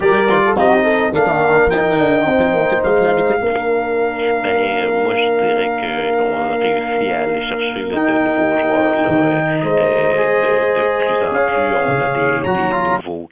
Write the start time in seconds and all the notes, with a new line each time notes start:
0.00 G3 G4 A#4 D5
0.29 F4
0.44 A4
0.56 C4 D#4 G4 D#5
0.83 A4
1.13 A#3 D4 A#4 F5
1.70 D#4 G5
1.99 D4
2.25 C4 C5
2.53 A#3
2.83 G#3 F5
3.39 A#3 D4 A#4
7.91 D#4 G5
9.07 D#3
9.60 G#3 C5 D#5
10.17 G#4
11.30 C#4 C#5 F5
11.88 C#3
12.43 F#3 F#4 A#5
12.71 F4